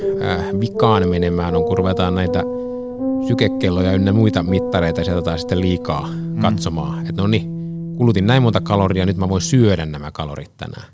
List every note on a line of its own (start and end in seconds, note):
0.00 0.73 G3
0.73 1.47 A3
1.49 2.23 A#3
2.24 2.98 B3
2.98 4.46 C4
4.47 5.95 B3
5.95 9.64 E3